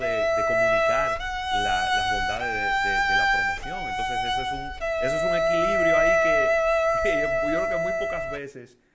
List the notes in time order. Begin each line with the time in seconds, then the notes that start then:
0.00 E5
1.19 F#5
2.39 G5
3.62 F#5
4.80 E5